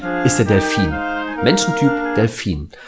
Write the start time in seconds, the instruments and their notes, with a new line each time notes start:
0.00 bassoon F3, clarinet D4 F5, oboe G#4
0.45 bassoon D#3, clarinet D#4 G5, oboe G4
0.89 bassoon G#3, oboe C5, clarinet F5
1.26 clarinet G#5
1.35 bassoon A#3, oboe A#4, clarinet F5
1.81 clarinet D4
2.03 oboe G#4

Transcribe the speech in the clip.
ist der Delfin. Menschentyp Delfin.